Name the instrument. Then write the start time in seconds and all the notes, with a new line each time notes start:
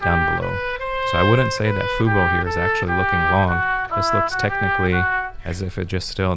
oboe
0.00 G4
0.41 B4
0.79 C5
1.63 B4
2.05 G4
2.45 A4
2.87 G4
3.47 F#4
3.89 E4
4.30 F#4
4.48 G4
4.91 F#4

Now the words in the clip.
down below. So I wouldn't say that Fubo here is actually looking long. This looks technically as if it just still